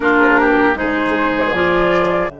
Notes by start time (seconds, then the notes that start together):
0.00 A#3 D4 F4 A#4
0.40 G4
0.74 G#3 D#4 G#4 C5
1.53 F3 F4 D5